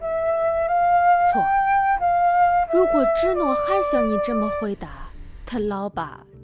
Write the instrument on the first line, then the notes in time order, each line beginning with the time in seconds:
flute
0.00 E5
0.67 F5
1.31 G5
1.99 F5
2.67 E5
3.35 D5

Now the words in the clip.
错。如果芝诺还像你这么回答，他老爸